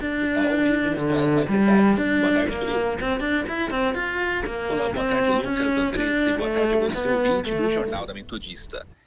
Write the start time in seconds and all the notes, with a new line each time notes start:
0.00 D4
0.96 D3
1.48 G3
1.97 D4
2.49 A#3
3.00 C4
3.20 D4
3.48 E4
3.70 C4
3.94 F4
4.46 A#3
4.96 C4
5.44 C#4
5.96 D4
6.39 A3
6.94 B3
7.44 A3